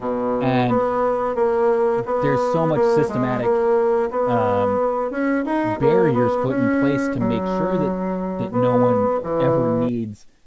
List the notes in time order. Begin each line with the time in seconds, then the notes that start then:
0.00 B2
0.68 B3
1.35 A#3
2.05 B3
2.75 A#3
3.07 G#3
3.41 A#3
4.10 B3
5.10 C#4
5.45 D#4
5.80 A#3
6.13 B3
6.48 C#4
7.19 F#3
8.51 B3
9.23 E3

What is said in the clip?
and there's so much systematic um, barriers put in place to make sure that that no one ever needs